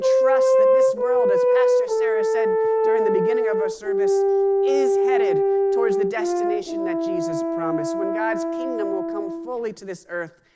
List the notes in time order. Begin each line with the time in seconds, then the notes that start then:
0.00 C5
0.97 B4
1.87 A4
3.83 G4
6.16 F4
6.66 E4